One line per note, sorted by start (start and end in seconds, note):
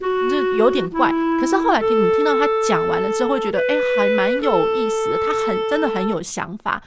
0.00 0.89 F#4
0.91 1.77 E4
1.77 3.53 A4
3.53 4.41 B4
4.41 6.18 A4